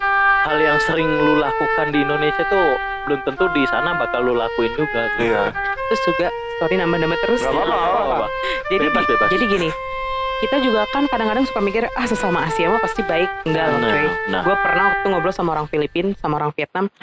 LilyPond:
\new Staff \with { instrumentName = "oboe" } { \time 4/4 \tempo 4 = 125 g'4 a'4 b'4 a'4 | g'2. f'4~ | f'4 ais'4 gis'4 ais'8 g'8 | c''4 ais'2.~ |
ais'4 c''4 d''2 | c''1~ | c''4 b'4 a'4 g'4 | a'2 g'2 | }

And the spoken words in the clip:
hal yang sering lu lakukan di Indonesia tuh belum tentu di sana bakal lu lakuin juga. Gitu. Iya. Terus juga sorry nambah-nambah terus. Gak apa-apa. Jadi Bebas, bebas. jadi gini, kita juga kan kadang-kadang suka mikir ah sesama Asia mah pasti baik. Enggak loh, Nah, cuy. nah. Gue pernah waktu ngobrol sama orang Filipin, sama orang Vietnam.